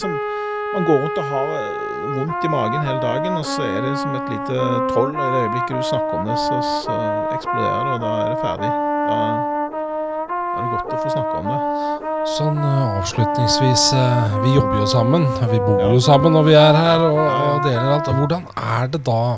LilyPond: \new Staff \with { instrumentName = "trombone" } { \time 4/4 \tempo 4 = 105 gis'1 | f'4 dis'4 cis'2 | c'4 f'4 dis'4 d'4 | dis'4 f'4 dis'4 d'4~ |
d'4 dis'4 f'4 dis'4 | d'4 dis'4 e'4 d'4~ | d'4 c'2 b4 | c'4 d'8 e'8 f'4 e'4 | }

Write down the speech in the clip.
som man går rundt og har eh, vondt i magen hele dagen, og så er det som et lite troll. I det øyeblikket du snakker om det, så, så eksploderer det, og da er det ferdig. Da, da er det godt å få snakke om det. Sånn eh, avslutningsvis, eh, vi jobber jo sammen. Vi bor Ja. jo sammen når vi er her og, Ja, ja. og deler alt. Hvordan er det da?